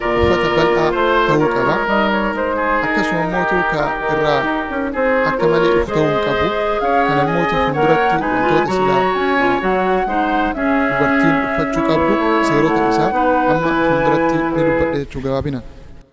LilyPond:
<<
  \new Staff \with { instrumentName = "flute" } { \time 4/4 \tempo 4 = 128 d''2 c''4 cis''4 | dis''8 cis''8 c''4 ais'2~ | ais'2~ ais'8 c''4 cis''8~ | cis''8 dis''2 f''8 fis''8 gis''8~ |
gis''8 fis''4 gis''4 ais''4 gis''8~ | gis''8 fis''2 e''4.~ | e''2. fis''4~ | fis''4 gis''2 b'4 | }
  \new Staff \with { instrumentName = "oboe" } { \time 4/4 ais'2 c''4 ais'4~ | ais'4. gis'4. g'4 | f'16 g'2~ g'16 gis'4 ais'8~ | ais'8 c''2 cis''4 dis''8~ |
dis''8 cis''4 b'4 cis''4.~ | cis''4. c''4 gis'4.~ | gis'4 cis''2. | b'2. gis'4 | }
  \new Staff \with { instrumentName = "clarinet" } { \time 4/4 f'1 | dis'1~ | dis'2.~ dis'8 f'8~ | f'8 gis'2.~ gis'8~ |
gis'8 ais'4 dis'8 f'8 fis'4. | f'8 fis'4 dis'4 cis'4.~ | cis'4 e'2. | dis'4 e'2. | }
  \new Staff \with { instrumentName = "bassoon" } { \time 4/4 ais,4 ais4 a4 ais8 gis8 | g4 gis4 dis'2~ | dis'8 dis4 dis'8 cis'8 c'4 ais8~ | ais8 gis2 cis'4. |
c'8 ais4 gis4 fis4 cis'8~ | cis'8 fis4 gis4 cis'4.~ | cis'4. b8 a8 gis8 a4 | b4 e2. | }
>>